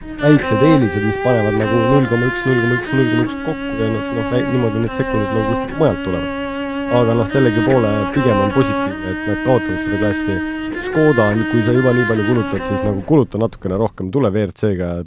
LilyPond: \new Staff \with { instrumentName = "cello" } { \time 4/4 \tempo 4 = 148 dis'8 d'8 c'4 g'2 | c'4 f'2 dis'4 | cis'1 | c'2 cis'2~ |
cis'2 dis'4 cis'4 | c'4 cis'4 dis'2~ | dis'2~ dis'8 f'16 fis'16 f'4 | dis'4 f'4 dis'8 cis'8 c'4 | }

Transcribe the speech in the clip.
väiksed eelised, mis panevad nagu null koma üks, null koma üks, null koma üks kokku ja nad noh, niimoodi need sekundid nagu kuskilt mujalt tulevad. aga noh, sellegi poole pigem on positiivne, et nad kaotavad seda klassi. Škoda on, kui sa juba nii palju kulutad, siis nagu kuluta natukene rohkem, tule WRC-ga,